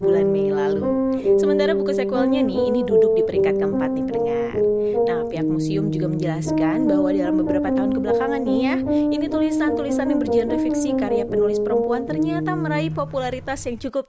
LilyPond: \new Staff \with { instrumentName = "tuba" } { \time 4/4 \tempo 4 = 149 g2 c'4 g4~ | g4~ g16 c'4 b4 a8.~ | a16 g4 c'4 ais4 gis8.~ | gis16 ais4 dis2~ dis8. |
dis'4 d'4 dis'8 d'8 c'4 | ais4 c'4 d'4 dis'4 | ais8 c'8 d'8 ais8 dis'8 d'8 c'8 ais8 | gis4 ais4 dis2 | }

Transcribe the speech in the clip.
bulan Mei lalu. Sementara buku sequelnya nih ini duduk di peringkat keempat nih pendengar. Nah, pihak museum juga menjelaskan bahwa dalam beberapa tahun kebelakangan nih ya, ini tulisan-tulisan yang bergenre fiksi karya penulis perempuan ternyata meraih popularitas yang cukup